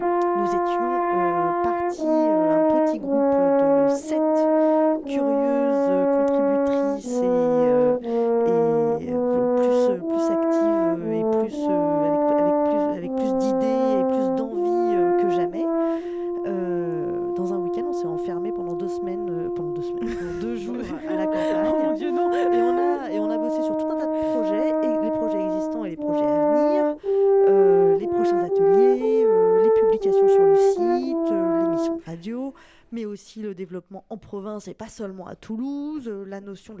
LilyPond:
\new Staff \with { instrumentName = "horn" } { \time 4/4 \tempo 4 = 60 f'2 dis'4 cis'4 | dis'4 cis'2 b4 | ais4 b4 e'4 a8 d'8~ | d'4 c'4. f'4 e'8 |
f'1~ | f'4 dis'4 f'4 dis'4~ | dis'2 d'4 g'4 | f'8 g'8 a'4 g'8. f'16 e'4 | }